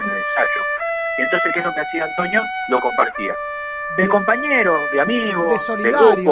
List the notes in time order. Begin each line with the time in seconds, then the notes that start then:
0.00 D5
0.79 E5
1.55 F#5
3.13 D5